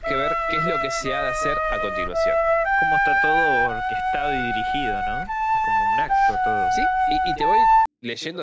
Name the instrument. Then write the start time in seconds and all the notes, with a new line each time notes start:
flute
0.02 E5
1.03 D#5
2.12 E5
2.64 G5
3.67 F#5
5.27 A5
6.08 G5
6.31 F#5
7.39 A5